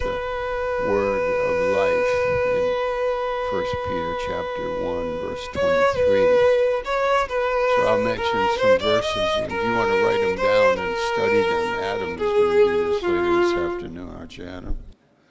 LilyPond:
\new Staff \with { instrumentName = "violin" } { \time 4/4 \tempo 4 = 138 b'1~ | b'1~ | b'1~ | b'8. cis''4 b'2 cis''16~ |
cis''8. b'2 ais'4 c''16~ | c''16 d''8 dis''4 ais'2 c''16~ | c''8. ais'2.~ ais'16 | gis'2 f'2 | }